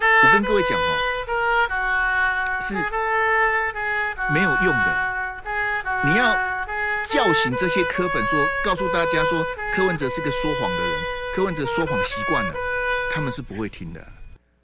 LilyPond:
\new Staff \with { instrumentName = "oboe" } { \time 4/4 \tempo 4 = 144 a'4 b'2 ais'4 | fis'2~ fis'8 gis'8 a'4~ | a'4 gis'4 fis'2~ | fis'4 gis'4 fis'2 |
gis'4 a'4 b'4 cis''4~ | cis''4 b'2 gis'4 | b'1 | ais'8 b'8 cis''4 b'2 | }